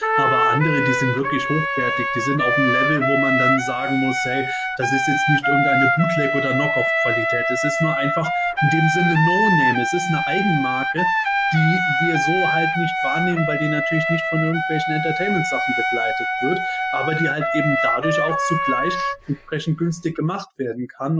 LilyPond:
\new Staff \with { instrumentName = "trumpet" } { \time 4/4 \tempo 4 = 100 a'4 b'4 cis''2 | d''4 e''4 fis''2 | g''4 f''4 e''2~ | e''4.~ e''16 f''8 g''4 a''8.~ |
a''16 g''2 a''8 g''8 fis''8.~ | fis''16 g''4 fis''4 e''4.~ e''16~ | e''16 fis''2.~ fis''8.~ | fis''4 e''4 d''8 cis''4. | }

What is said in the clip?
aber andere, die sind wirklich hochwertig. Die sind auf einem Level, wo man dann sagen muss, hey, das ist jetzt nicht irgendeine Bootleg- oder Knockoff-Qualität. Es ist nur einfach in dem Sinne No-Name. Es ist eine Eigenmarke, die wir so halt nicht wahrnehmen, weil die natürlich nicht von irgendwelchen Entertainment-Sachen begleitet wird, aber die halt eben dadurch auch zugleich entsprechend günstig gemacht werden kann.